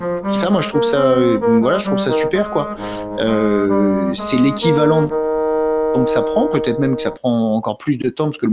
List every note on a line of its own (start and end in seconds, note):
0.00 0.22 F3
0.22 0.46 G3
0.48 0.71 G#3
0.72 0.94 A#3
0.94 1.40 C4
1.40 1.60 A#3
1.60 1.84 G#3
1.84 2.07 G3
2.07 2.30 D#3
2.33 2.77 G#3
2.77 3.23 G#2
3.25 3.68 G#3
3.68 4.14 G3
4.17 4.60 G#3
4.60 5.07 A#3
5.09 7.16 D#3